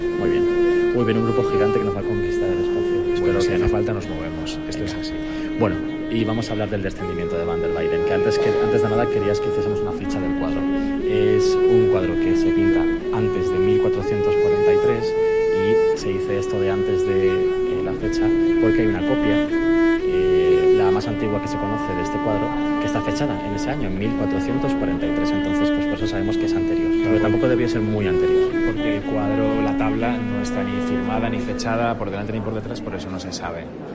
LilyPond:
\new Staff \with { instrumentName = "viola" } { \time 4/4 \tempo 4 = 60 f'4 g'4 f'2 | dis'2. gis'4~ | gis'2 cis'4 fis'4 | e'4 fis'4 gis'4 a'4 |
fis'2 e'4 d'8 e'8 | fis'4 d'2. | cis'4 d'4 e'2 | fis'8 e'16 d'16 cis'4 b2 | }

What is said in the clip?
muy bien. Uy, viene un grupo gigante que nos va a conquistar el espacio. Espero Bueno, si que hace no. falta nos movemos. Esto Venga. es así. Bueno, y vamos a hablar del descendimiento de Van der Weyden, que antes, que antes de nada querías que hiciésemos una ficha del cuadro. Es un cuadro que se pinta antes de 1443 y se dice esto de antes de eh, la fecha porque hay una copia, eh, la más antigua que se conoce de este cuadro, que está fechada en ese año, en 1443. Entonces, pues por eso sabemos que es anterior. Pero porque- tampoco debió ser muy anterior. Porque el cuadro, la tabla, no está ni firmada ni fechada por delante ni por detrás, por eso no se sabe